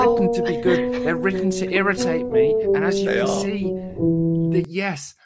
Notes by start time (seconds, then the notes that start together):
0.00 A#3
0.65 B3
1.30 F#3
1.97 B3
2.31 A3
2.63 G3
3.62 F#3
3.98 E3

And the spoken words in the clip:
written to be good. They're written to irritate me. And as you They can are. see, the yes.